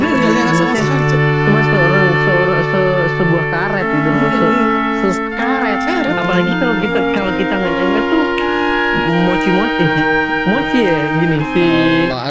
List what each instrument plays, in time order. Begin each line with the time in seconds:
0.00 double bass A3, clarinet E4, oboe A4 C#5
0.74 double bass D3, clarinet F#4, oboe D5
3.78 double bass A3, clarinet C#4, oboe E5
5.30 clarinet C4, oboe F5
6.07 double bass F3, clarinet F4
6.46 clarinet D#4
6.83 double bass A#3, clarinet C#4, oboe A#4
7.20 double bass C4, clarinet D#4
7.61 double bass C#4, clarinet F4
8.36 double bass D4, oboe G#5
9.12 clarinet D#4, double bass D#4, oboe G5
9.84 double bass D#3
10.62 double bass D#4
11.39 double bass C4, oboe C5 G#5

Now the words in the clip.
Hmm, yang sama maksudnya sekali, Cuk. cuma seorang seorang se- sebuah karet gitu loh se, se- karet. Hmm, Karet, apalagi kalau kita kalau kita nggak nyangka tuh mochi mochi eh, mochi ya gini si. Em,